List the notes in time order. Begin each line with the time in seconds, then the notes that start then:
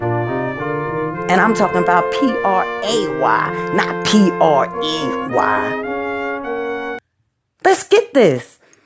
0.00 A#2 D4 F4 D5
0.27 C3 D#4
0.56 D3 F4 A#4
0.87 D#3
1.11 F3 A4 C5
1.69 A3 C5
2.28 A#3 D5
2.42 A#4
2.84 D#3 G4 C5
3.42 F3 F4 A4
4.70 A#3 A#4 C#5
4.99 C4
5.27 D#4 G#4 D#5
5.83 C#4 F5
6.42 A#3 A#4 F#5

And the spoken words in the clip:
And I'm talking about P R A Y, not P R E Y. Let's get this.